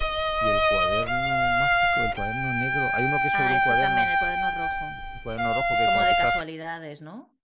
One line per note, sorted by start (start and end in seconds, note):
0.00 1.05 D#5
1.07 2.14 F5
2.16 5.37 G5
5.37 6.41 F5